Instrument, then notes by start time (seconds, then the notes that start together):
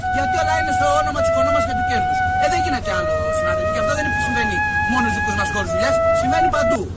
flute
0.00 F#5
1.15 E5
1.66 F#5
2.82 D#5
3.95 G#5
5.66 E5
6.22 F#5
6.52 E5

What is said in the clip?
γιατί όλα είναι στο όνομα της οικονόμα και του κέρδους. Ε, δεν γίνεται άλλο, συνάδελφοι. Και αυτό δεν συμβαίνει μόνο στους δικούς μας χώρους δουλειάς, συμβαίνει παντού.